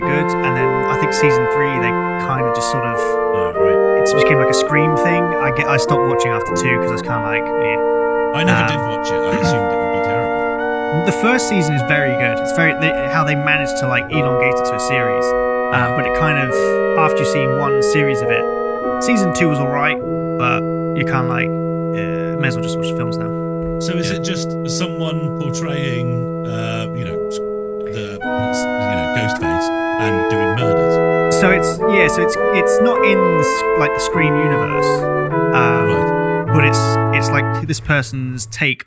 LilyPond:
<<
  \new Staff \with { instrumentName = "trumpet" } { \time 4/4 \tempo 4 = 51 c''2 d''4 dis''4 | d''4 c''4 ais'2 | f''4 fis''2. | dis''1~ |
dis''4 e''2.~ | e''1 | fis''4 gis''4 e''4 d''4 | c''4 b'8 c''16 d''16 b'4 a'4 | }
  \new Staff \with { instrumentName = "horn" } { \time 4/4 a'2 ais'8 a'8 g'4 | f'8 ais'4 a'8 ais'2~ | ais'2 cis''2 | b'2 cis''4 b'4~ |
b'1~ | b'1~ | b'4. a'8 gis'4 a'8 b'8~ | b'8 a'4 gis'16 fis'16 gis'4 e'4 | }
  \new Staff \with { instrumentName = "trombone" } { \time 4/4 f'2. ais8 c'8 | d'8. dis'16 f'8 c'8 d'2~ | d'2 cis'2 | fis'2 ais'4 gis'4 |
fis'4 gis'2.~ | gis'1 | dis'4 e'4 b4 a8 b8 | c'8 e'8 f'8 b8 e'8 d'8 cis'4 | }
  \new Staff \with { instrumentName = "tuba" } { \time 4/4 f8 g8 a8 f8 ais4 g8 a8 | ais4 f'8 f8 ais2~ | ais1 | b2 g4 gis8 ais8 |
b4 e2.~ | e2. gis4 | b4 e'4 e4 fis8 gis8 | a4 d4 e4 a,4 | }
>>